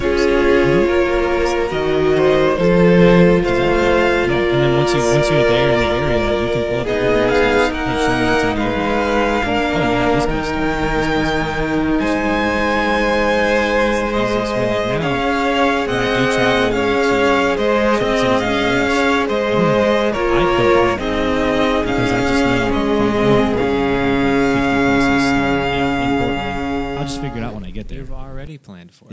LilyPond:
<<
  \new Staff \with { instrumentName = "violin" } { \time 4/4 \tempo 4 = 70 cis''2 dis''4 c''4 | f''4 d''2. | dis''8 f''8 fis''4 f''2 | g''2 gis''2~ |
gis''8 dis''4 f''4 fis''4 f''8~ | f''8 dis''4 f''4 dis''4 cis''8~ | cis''8 dis''4 f''4 dis''4 f''8~ | f''1 | }
  \new Staff \with { instrumentName = "violin" } { \time 4/4 gis'4 ais'4. c''8 a'4 | c''4 ais'2. | gis'4 ais'4 b'4 ais'4~ | ais'2 c''2~ |
c''4. cis''4 dis''4 cis''8~ | cis''8 c''8 dis''4 cis''8 c''4 ais'8~ | ais'8 gis'2.~ gis'8~ | gis'1 | }
  \new Staff \with { instrumentName = "viola" } { \time 4/4 f'2 fis'4 f'4~ | f'1 | dis'2. d'4 | dis'1~ |
dis'8 gis'2.~ gis'8~ | gis'2.~ gis'8 f'8~ | f'8 dis'4. cis'4 c'8 cis'8~ | cis'1 | }
  \new Staff \with { instrumentName = "cello" } { \time 4/4 cis'4 ais4 dis4 f4 | a4 ais2. | b4 ais4 gis4 ais4 | dis2 gis2~ |
gis4. cis'4 c'4 cis'8~ | cis'8 gis8 c'8 cis'4 gis4 ais8~ | ais8 c'4 cis'4 gis4 cis8~ | cis1 | }
>>